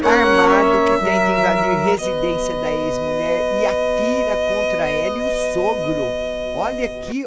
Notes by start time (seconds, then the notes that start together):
0.00 A#3 C#4 C#5 F#5
0.49 E5
0.98 F#3 F#4 A#4
1.97 B3 B4 D#5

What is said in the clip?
armado que tenta invadir residência da ex-mulher e atira contra ela e o sogro. Olha que